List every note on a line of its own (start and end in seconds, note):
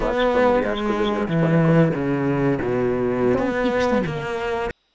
0.00 0.63 B3
0.63 1.27 G#3
1.27 1.92 E3
1.94 2.58 C#3
2.61 3.38 B2
3.38 4.02 B3
4.06 4.70 A#3